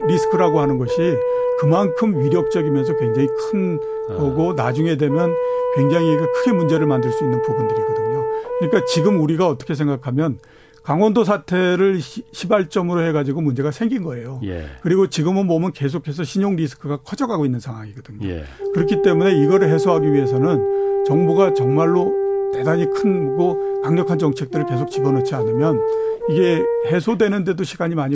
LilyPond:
\new Staff \with { instrumentName = "horn" } { \time 4/4 \tempo 4 = 71 a'4 b'4. a'4.~ | a'2 b'2 | a'2 b'4 a'4~ | a'1~ |
a'1~ | a'2 g'2~ | g'1~ | g'4 f'8 g'8 a'4 ais'4 | }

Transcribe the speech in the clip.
리스크라고 하는 것이 그만큼 위력적이면서 굉장히 큰 아. 거고 나중에 되면 굉장히 크게 문제를 만들 수 있는 부분들이거든요. 그러니까 지금 우리가 어떻게 생각하면 강원도 사태를 시발점으로 해가지고 문제가 생긴 거예요. 예. 그리고 지금은 보면 계속해서 신용 리스크가 커져가고 있는 상황이거든요. 예. 그렇기 때문에 이거를 해소하기 위해서는 정부가 정말로 대단히 큰고 강력한 정책들을 계속 집어넣지 않으면 이게 해소되는데도 시간이 많이